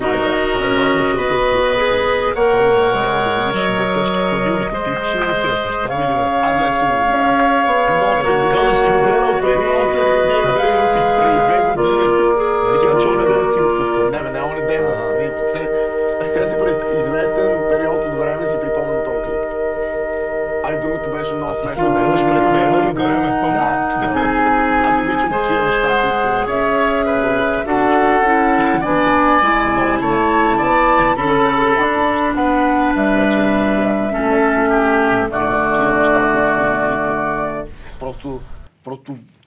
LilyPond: <<
  \new Staff \with { instrumentName = "flute" } { \time 4/4 \tempo 4 = 51 dis''2 fis''4 dis''4~ | dis''4 f''2 fis''4 | dis''4 f''4 d''2 | dis''1~ |
dis''2~ dis''8 f''4 fis''8~ | fis''8 gis''4. fis''8 e''4 fis''8~ | fis''8 gis''4 a''4 b''4 fis''8 | e''2 d''2 | }
  \new Staff \with { instrumentName = "oboe" } { \time 4/4 ais'4 b'4 cis''2 | c''4 cis''2. | b'2 ais'2~ | ais'1~ |
ais'1~ | ais'8 gis'4 c''4 cis''8 b'8 a'8~ | a'8 d''4 cis''8 d''8 a'4 b'8~ | b'4 a'8 g'8 fis'2 | }
  \new Staff \with { instrumentName = "clarinet" } { \time 4/4 fis'4. gis'8 ais'2 | gis'2. fis'4~ | fis'4 gis'4 f'8 gis'8 f'16 fis'16 f'8 | g'1~ |
g'2~ g'8 f'4 dis'8~ | dis'4. gis'2 fis'8 | e'8 d'8 e'4. a'8 d'4~ | d'4 cis'4 a2 | }
  \new Staff \with { instrumentName = "bassoon" } { \time 4/4 dis'8 cis'8 b4 ais8 gis8 fis4 | gis4 cis4 cis'8 b8 ais4 | b4 gis4 ais2 | dis1~ |
dis2~ dis8 d'4 dis'8~ | dis'8 c'4 gis4 cis'4 d'8 | cis'8 b8 gis8 a8 b8 cis'8 d'8 b8 | g4 a4 d2 | }
>>